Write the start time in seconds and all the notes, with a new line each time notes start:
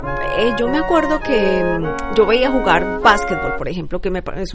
0.00 C#3 F4 C#5 G#5
0.62 F#3 F#4 A#5
0.90 F4
1.20 G#3 D#4 C5 G#5
1.79 A#3 C#4 A#4 F#5
2.40 C4 D#4 G#4
3.01 C#4 F4 F5
3.29 F#4 A#4